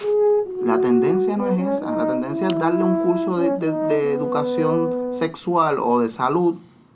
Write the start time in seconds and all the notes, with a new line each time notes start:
0.00 G#4
0.45 F#4
1.36 B3
1.56 C#4
1.78 D#4
2.24 E4
3.35 C#4
3.58 D#4
4.02 B3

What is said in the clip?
la tendencia no es esa. La tendencia es darle un curso de, de- de educación sexual o de salud